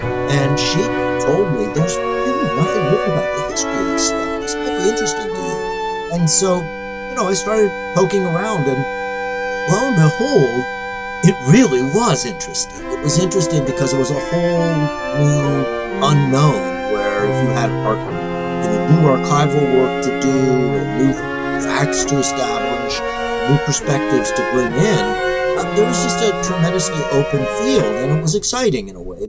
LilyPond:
<<
  \new Staff \with { instrumentName = "violin" } { \time 4/4 \tempo 4 = 68 b'2 cis''4 d''4 | e''4 fis''4 a''4 g''4~ | g''1~ | g''2.~ g''8 a''8~ |
a''4. g''2~ g''8~ | g''8 f''2.~ f''8~ | f''8 dis''8 f''4 fis''4 gis''4 | fis''4 f''4 dis''2 | }
  \new Staff \with { instrumentName = "violin" } { \time 4/4 fis'2 cis''4. b'8 | a'2. b'4~ | b'1~ | b'2~ b'8 c''4.~ |
c''8 d''4. ais'8 c''4. | ais'8 gis'2.~ gis'8~ | gis'4 cis''2 c''4 | ais'8 c''8 cis''2 c''4 | }
  \new Staff \with { instrumentName = "cello" } { \time 4/4 d'2 fis'2 | e'4 d'2.~ | d'1~ | d'2~ d'8 e'4 f'8~ |
f'2.~ f'8 e'8~ | e'8 c'4. cis'4. dis'8 | f'8 fis'8 gis'4 ais'4 dis'8 f'8 | fis'4 gis'4 ais'4 gis'8 fis'8 | }
  \new Staff \with { instrumentName = "double bass" } { \time 4/4 b,4 b4 ais4 b4 | cis'4 d'4 fis4 g4~ | g1~ | g2~ g8 c'4 f'8 |
e'8 d'8 c'8 ais8 g8 c'4 c8~ | c8 f2~ f8 cis4 | cis'4. c'8 ais4 gis4 | dis4 f4 fis4 gis4 | }
>>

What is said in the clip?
And she told me there's really nothing written about the history of this stuff. This might be interesting to you. And so, you know, I started poking around and lo and behold, it really was interesting. It was interesting because it was a whole new unknown where if you had arc, you know, new archival work to do and new facts to establish and new perspectives to bring in, uh, there was just a tremendously open field and it was exciting in a way